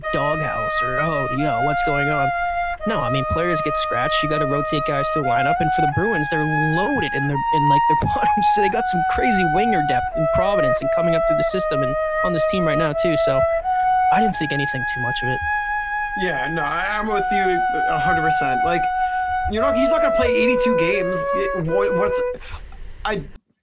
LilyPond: \new Staff \with { instrumentName = "flute" } { \time 4/4 \tempo 4 = 86 dis''2 f''2 | dis''2.~ dis''8 f''8 | fis''8 gis''2 ais''4 gis''8~ | gis''8 fis''2 e''8 dis''8 e''8~ |
e''8 dis''2 e''4 fis''8~ | fis''8 gis''2.~ gis''8~ | gis''8 fis''2.~ fis''8 | e''4 b'4 cis''4 b'4 | }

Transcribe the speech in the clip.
doghouse, or oh, you know what's going on. No, I mean players get scratched. You got to rotate guys through the lineup, and for the Bruins, they're loaded in their in like their bottom. So they got some crazy winger depth in Providence and coming up through the system and on this team right now too. So I didn't think anything too much of it. Yeah, no, I, I'm with you hundred percent. Like, you're not. He's not going to play 82 games. What's I